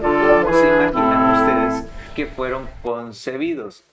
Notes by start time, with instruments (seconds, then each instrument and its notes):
0.00 bassoon D3, clarinet F4, oboe A4, flute D5
0.43 clarinet E4, oboe G#4, flute B4
0.49 bassoon E3
0.67 clarinet D4
0.91 bassoon A2, clarinet C4, oboe E4, flute A4